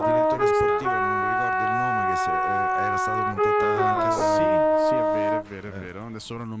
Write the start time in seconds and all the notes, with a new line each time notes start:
0.00 D#4
0.39 G#4
0.84 F#4
3.36 G#4
3.77 F#4
3.97 E4
4.18 D#4